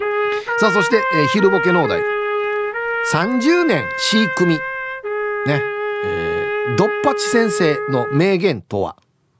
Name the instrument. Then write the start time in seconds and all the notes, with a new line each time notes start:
trumpet
0.00 G#4
0.46 A#4
0.91 C5
1.38 A#4
1.83 G#4
2.73 A#4
3.20 C5
5.03 G#4